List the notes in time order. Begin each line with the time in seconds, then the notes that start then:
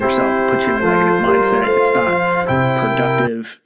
0.00 C4 E4 G4 C5
0.80 F3 F4 A4
1.24 G3 A#4
1.62 A3 C5 F5
2.05 F3
2.45 C3 E4 G5
2.87 A#4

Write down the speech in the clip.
yourself. It puts you in a negative mindset. It's not productive